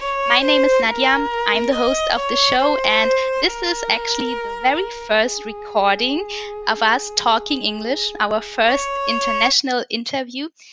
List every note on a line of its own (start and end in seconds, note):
0.00 0.41 C#5
0.41 0.84 C5
0.87 1.71 A#4
1.71 2.15 D#5
2.15 2.58 C#5
2.58 3.45 C5
3.45 5.19 A#4
5.19 8.67 G#4
8.67 9.52 C#5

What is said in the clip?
My name is Nadia. I'm the host of the show, and this is actually the very first recording of us talking English, our first international interview.